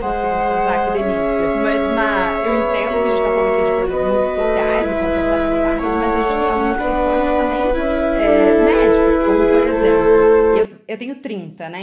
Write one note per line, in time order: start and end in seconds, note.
0.00 0.98 G#3
0.00 2.89 G#4
0.00 0.97 C5
0.00 0.95 F#5
0.95 2.43 C#4
0.95 3.87 C#5
0.95 3.85 E5
2.45 2.91 B3
2.89 3.87 A#3
2.89 4.80 F#4
3.87 4.37 B3
3.87 5.78 B4
3.87 4.83 D#5
4.37 4.84 A3
4.80 5.80 G#3
4.80 6.25 E4
4.80 5.80 E5
5.78 6.77 A3
5.78 6.75 C#5
5.78 7.75 F#5
6.28 6.52 D4
6.53 6.77 C#4
6.78 7.75 B3
6.78 7.73 D4
6.78 8.22 B4
7.73 8.23 C#4
7.73 10.63 E4
7.73 8.70 E5
8.22 8.73 D4
8.22 9.19 A4
8.70 9.69 E4
8.70 9.66 B4
9.20 9.68 G#4
9.66 10.65 A3
9.66 10.65 A4
9.66 10.62 C5